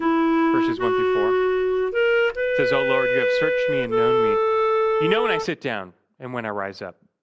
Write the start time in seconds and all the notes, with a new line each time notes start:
0.00 E4
0.77 F#4
1.92 A#4
2.35 B4
3.89 A4